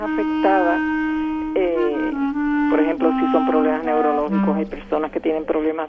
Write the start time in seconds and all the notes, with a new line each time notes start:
0.00 D#4
1.72 F4
1.90 D#4
2.11 C#4
2.32 D4
2.95 C4
3.81 B3
4.24 G3